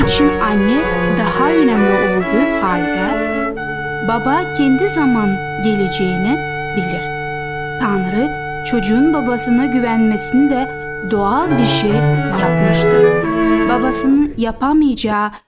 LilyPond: <<
  \new Staff \with { instrumentName = "trumpet" } { \time 4/4 \tempo 4 = 136 cis''1 | d''4 e''4 fis''4 e''4 | fis''1~ | fis''1~ |
fis''1~ | fis''1~ | fis''2 g''4 fis''4 | e''4. d''8 cis''2 | }
  \new Staff \with { instrumentName = "viola" } { \time 4/4 ais'4 b'2 ais'4 | b'4 a'2.~ | a'1~ | a'1~ |
a'1~ | a'1~ | a'1~ | a'4 gis'4 e'2 | }
  \new Staff \with { instrumentName = "cello" } { \time 4/4 fis'4 gis'2 fis'4~ | fis'4 e'4 d'4. cis'8 | d'1~ | d'1~ |
d'1~ | d'1~ | d'2 e'4 d'8 cis'8 | b8 a8 b4 a2 | }
  \new Staff \with { instrumentName = "double bass" } { \time 4/4 fis2 f4 fis4 | b4 cis'4 d'4 a4 | d1~ | d1~ |
d1~ | d1~ | d2 cis4 d4 | e2 a2 | }
>>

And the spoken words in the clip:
için anne daha önemli olduğu halde baba kendi zaman geleceğini bilir. Tanrı çocuğun babasına güvenmesini de doğal bir şey yapmıştır. Babasının yapamayacağı